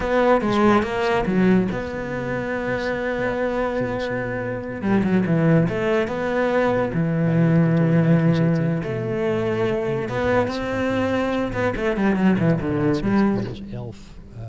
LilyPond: \new Staff \with { instrumentName = "cello" } { \time 4/4 \tempo 4 = 143 b4 gis4 ais4 fis4 | b1~ | b2.~ b8 g8 | fis8 e4 a4 b4.~ |
b8 e2.~ e8~ | e4 a2. | b4 c'2~ c'8 b8 | a8 g8 fis8 e8 d4 g4 | }